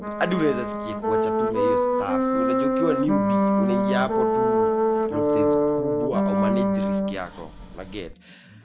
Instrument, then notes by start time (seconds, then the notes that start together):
bassoon
0.00 G#3
1.01 A3
1.53 B3
2.06 C4
3.06 G3
4.07 A3
5.09 D3
6.12 G3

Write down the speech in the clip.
hadi unaweza sikia kuacha tu na hiyo staff. Unajua ukiwa newbie unaingia hapo tu lot size kubwa au manage risk yako. Na get.